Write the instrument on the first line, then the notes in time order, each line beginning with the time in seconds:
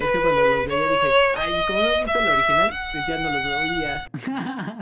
violin
0.00 B4
0.69 C#5
1.35 D#5
2.07 E5
2.70 F#5